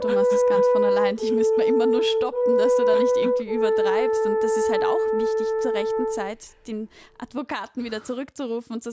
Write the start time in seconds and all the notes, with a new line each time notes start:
0.00 B4
1.17 A4
2.32 B4
3.46 A4